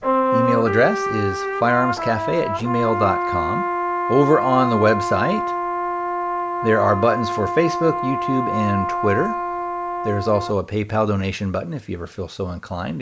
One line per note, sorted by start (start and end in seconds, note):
0.03 0.65 C4
0.65 1.64 G4
1.65 1.97 F4
1.97 2.63 E4
2.64 10.53 F4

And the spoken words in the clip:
The email address is firearmscafe at gmail.com. Over on the website, there are buttons for Facebook, YouTube, and Twitter. There's also a PayPal donation button if you ever feel so inclined.